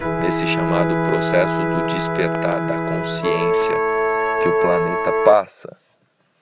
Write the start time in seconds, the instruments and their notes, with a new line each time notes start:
0.00 tuba E3, trombone E4, horn G#4, trumpet B4
3.21 tuba A3, horn A4, trumpet C#5